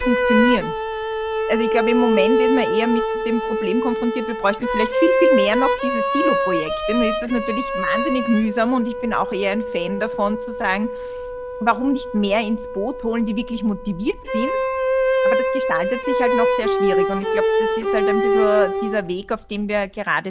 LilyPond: \new Staff \with { instrumentName = "violin" } { \time 4/4 \tempo 4 = 101 b'4 a'2.~ | a'2.~ a'8. b'16~ | b'16 c''4 b'8 cis''4. dis''8.~ | dis''16 cis''2 b'4.~ b'16~ |
b'1~ | b'1 | c''2. b'4 | g'4 a'4 g'2 | }